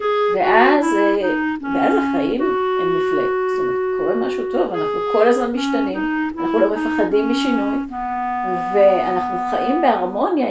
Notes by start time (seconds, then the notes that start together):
0.00 G#4
0.40 F#4
0.78 E4
1.18 D#4
1.60 C#4
2.35 F#4
4.70 G#4
5.53 C#4
5.91 D#4
6.34 E4
6.71 D#4
7.09 C#4
7.88 B3